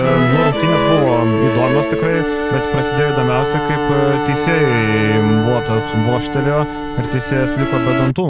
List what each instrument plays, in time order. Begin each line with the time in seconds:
0.00 cello E3, viola B3, violin G#4 E5
0.29 cello C4, violin A4
0.51 cello G#3, viola E4, violin B4 D5
0.94 violin G#4
1.06 cello A3, violin A4 C#5
2.10 cello D4, viola D4, violin F#5
3.12 cello D3
7.08 cello D4
7.56 cello C#4, viola E4, violin E5